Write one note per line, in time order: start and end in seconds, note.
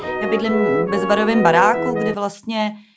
0.00 0.22 B3
0.00 0.23 D#4
0.00 0.44 F#4
0.00 0.43 D#5
0.22 0.43 A#3
0.22 0.45 C#4
0.44 0.89 G#3
0.44 0.88 B3
0.44 0.86 G#4
0.44 0.86 E5
0.86 1.33 A#3
0.86 1.30 C#4
0.86 1.75 F#4
0.86 1.29 C#5
1.29 2.14 B3
1.29 1.74 B3
1.29 1.50 D#5
1.51 1.61 E5
1.61 1.72 F#5
1.72 2.14 E3
1.72 2.14 G#4
1.72 1.94 E5
1.94 2.14 D#5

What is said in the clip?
Já bydlím v bezbarovém baráku, kdy vlastně